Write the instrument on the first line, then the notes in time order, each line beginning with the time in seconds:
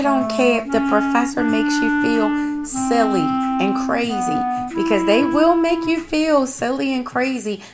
clarinet
0.00 A3
0.65 C#4
1.33 D4
2.71 C4
4.05 B3
4.71 E4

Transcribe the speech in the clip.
don't care if the professor makes you feel silly and crazy because they will make you feel silly and crazy.